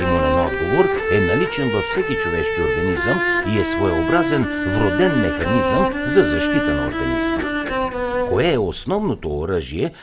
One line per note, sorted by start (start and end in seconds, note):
0.00 0.47 C4
0.47 0.96 G4
0.98 1.47 A4
1.47 1.96 A#4
1.97 2.95 A4
2.95 3.43 F4
3.43 4.42 E4
4.42 5.41 D4
5.43 5.91 C4
5.91 6.90 D4
6.91 7.40 E4
7.42 7.67 D4
7.69 7.92 C4
7.92 8.41 B3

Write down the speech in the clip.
имунен отговор е наличен във всеки човешки организъм и е своеобразен вроден механизъм за защита на организма. Кое е основното оръжие,